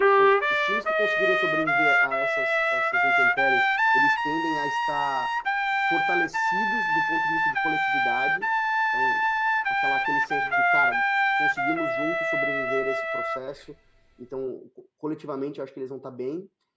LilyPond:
\new Staff \with { instrumentName = "trumpet" } { \time 4/4 \tempo 4 = 143 g'4 d''4 dis''2 | f''4 e''2 f''4 | g''4 a''4 ais''2~ | ais''4 g''2 a''4~ |
a''2 g''2 | a''2. g''4 | a''8 g''8 f''4 g''4. f''8 | e''1 | }